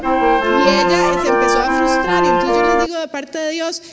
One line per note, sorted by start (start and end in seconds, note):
0.00 0.19 C4
0.00 0.41 E4
0.00 1.02 C5
0.00 0.41 G5
0.19 0.39 A#3
0.39 0.59 A3
0.39 1.63 F4
0.39 1.23 A5
0.64 0.83 G3
0.83 1.23 F3
1.02 1.12 D5
1.15 1.25 E5
1.24 1.65 A#3
1.24 1.65 D5
1.24 2.05 G5
1.63 2.05 C4
1.63 2.04 E4
1.63 2.46 C5
2.05 2.46 F3
2.05 2.86 F4
2.05 2.45 A5
2.45 2.86 A#3
2.45 2.86 D5
2.45 2.86 F5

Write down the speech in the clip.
Y ella se empezó a frustrar y entonces yo les digo de parte de Dios,